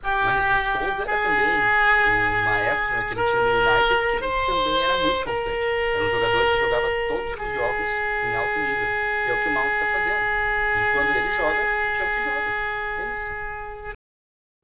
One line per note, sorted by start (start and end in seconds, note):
0.03 1.06 G4
1.06 3.16 G#4
3.16 4.21 A#4
4.21 5.26 C5
5.26 7.36 A#4
7.37 13.95 G#4